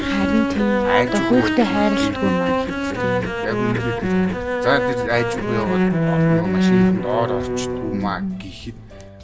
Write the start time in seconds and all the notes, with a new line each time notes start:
0.00 C#4
0.58 B3
1.07 E4
1.34 D#4
1.63 C#4
2.13 C4
2.69 C#4
2.94 B3
3.25 A#3
3.48 G#3
3.77 A#3
4.02 F#3
4.32 B3
5.10 A#3
5.40 G#3
5.66 F#3
5.91 E3
6.44 F#3
6.97 B2